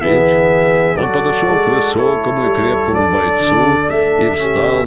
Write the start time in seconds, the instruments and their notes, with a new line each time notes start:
0.00 tuba E3, trombone B3, horn G#4, trumpet E5
0.96 tuba F#3, trombone F#4, horn A4, trumpet D5
1.48 tuba G#3
1.96 tuba A3, trombone E4, trumpet C#5
2.42 tuba G3
2.91 tuba F#3, trombone D4, trumpet D5
3.39 tuba D3
3.89 tuba A3, trumpet E5
4.37 trombone C#4, horn G4